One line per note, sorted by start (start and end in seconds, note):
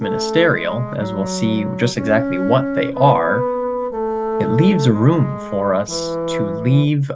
0.00 0.48 A3
0.48 0.97 G#3
0.97 1.94 F#3
1.94 2.93 C#4
2.93 3.91 B3
3.91 4.89 A3
4.91 5.87 G#3
5.87 6.85 E3